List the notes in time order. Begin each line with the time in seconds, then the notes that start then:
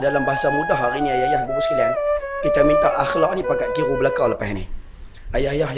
0.00 G#5
0.97 F#5
1.46 E5
1.95 D5
2.19 C#5
2.42 D5
2.89 C#5
3.42 B4